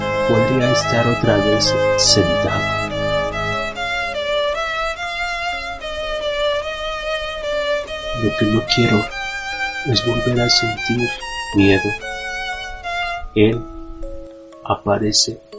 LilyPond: \new Staff \with { instrumentName = "violin" } { \time 4/4 \tempo 4 = 145 c''4. d''8 e''4 d''4 | c''4 d''4 e''4 d''4 | e''4 f''4 d''4 e''4 | f''2 dis''4 d''4 |
dis''2 d''4 dis''4~ | dis''4 f''4 g''2 | dis''4 f''4 g''8 gis''8 ais''4 | gis''4 fis''2 f''4 | }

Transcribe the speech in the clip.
podría estar otra vez sentado. Lo que no quiero es volver a sentir miedo. Él aparece